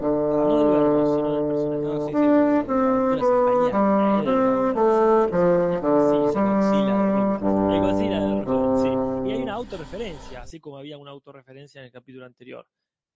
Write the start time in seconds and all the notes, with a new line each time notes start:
0.00 D3
2.11 D4
2.67 C4
3.18 B3
3.71 G3
4.23 C4
4.74 A3
5.31 F3
5.80 D3
6.33 G3
7.40 G2
8.44 C3